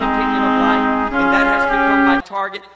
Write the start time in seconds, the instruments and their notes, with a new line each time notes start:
0.00 bassoon G#3, clarinet C4, oboe D#4, flute G#4
1.09 bassoon C#4, clarinet C#4, oboe F4
1.68 oboe G4